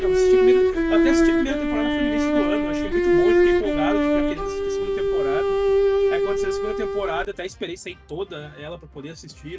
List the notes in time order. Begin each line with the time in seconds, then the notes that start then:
0.00 F#4
0.74 E4
1.48 D4
2.91 F4
3.63 D4
4.36 G4